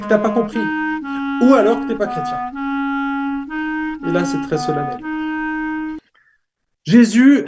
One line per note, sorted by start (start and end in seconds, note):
0.00 0.49 G#3
0.52 1.00 D#4
1.00 2.00 C#4
2.02 2.52 B3
2.52 3.47 C#4
3.47 3.97 D#4
3.99 4.49 C#4
4.50 4.99 B3
4.99 5.99 D#4